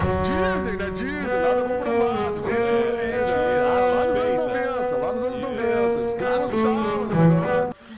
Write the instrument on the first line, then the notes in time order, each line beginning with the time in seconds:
double bass
0.00 F#3
1.23 B3
1.84 A#3
2.14 G#3
2.49 A#3
3.11 B3
5.58 A#3
6.19 B3
6.51 A3
6.81 G#3
7.12 E3
7.44 B3